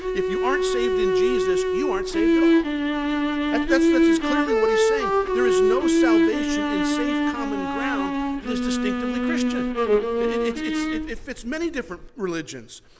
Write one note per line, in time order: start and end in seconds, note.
0.00 2.11 F#4
2.13 2.63 E4
2.63 3.67 D4
3.67 4.20 E4
4.21 4.46 D4
4.46 4.99 A4
4.99 5.26 G4
5.26 5.79 F#4
5.82 6.31 E4
6.31 7.34 D4
7.34 8.40 C#4
8.44 9.75 B3
9.75 9.86 A#3
9.86 9.99 G#3
10.01 10.54 A#3
10.55 11.08 D#4